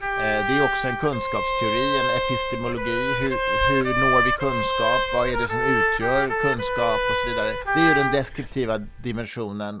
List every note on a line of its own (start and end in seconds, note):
0.00 1.09 G4
1.11 2.75 C5
2.76 3.30 B4
3.30 3.84 C5
3.84 4.38 D5
4.39 5.33 C5
5.33 5.47 A#4
5.48 6.00 A4
6.00 6.28 G4
6.28 6.55 A4
6.58 7.65 B4
7.65 8.20 G4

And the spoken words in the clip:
Eh, det är också en kunskapsteori, en epistemologi. Hur, hur når vi kunskap? Vad är det som utgör kunskap och så vidare? Det är ju den deskriptiva dimensionen